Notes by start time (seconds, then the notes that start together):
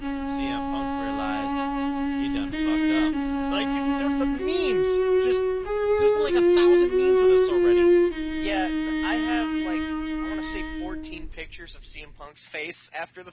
0.00 C#4
2.52 D#4
3.13 C#4
4.39 F#4
5.65 G#4
6.28 F4
6.89 F#4
7.49 F4
8.11 D#4